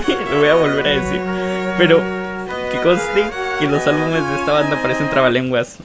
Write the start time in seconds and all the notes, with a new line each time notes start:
0.00 A#3 F#4 C#5 F#5
0.26 E5
0.43 B3 D#5
0.64 B4
0.83 F#3 C#5
1.26 A#4
2.47 B3 B4 D#5
2.88 A#3 G#4 F5
3.10 G#3
3.28 A#3 F#4 C#5 F#5
3.68 B3 D#5 G#5
4.09 C#4 F4 C#5
4.52 C4 D#4 D#5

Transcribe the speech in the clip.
lo voy a volver a decir, pero que conste que los álbumes de esta banda parecen trabalenguas,